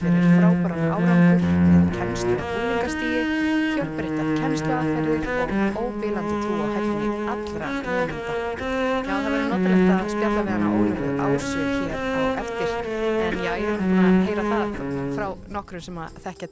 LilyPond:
\new Staff \with { instrumentName = "cello" } { \time 4/4 \tempo 4 = 126 f4. e8 f4 f,4 | ais,4 ais4 dis'2 | dis2. b8 g8 | gis1 |
cis'8 b8 ais4 c'4 cis'4 | fis4 gis4 gis,4 cis4 | cis'4 c'4 ais4 a4 | ais8 gis8 fis4 gis4 cis4 | }